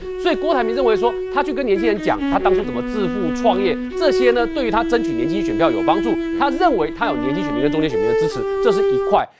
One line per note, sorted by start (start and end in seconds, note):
0.01 1.74 F#4
1.74 1.96 E4
1.96 2.18 D#4
2.19 2.39 C#4
2.39 2.61 F#3
2.62 3.91 B3
3.91 4.35 F#4
4.37 7.00 E4
7.00 7.88 D4
7.90 8.31 A4
8.31 9.19 G4